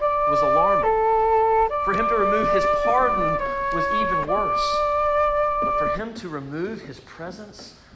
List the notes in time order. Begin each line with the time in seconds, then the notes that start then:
0.00 D5
0.83 A4
1.69 D5
3.39 C#5
4.26 D5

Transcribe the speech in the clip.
was alarming. For him to remove his pardon was even worse. But for him to remove his presence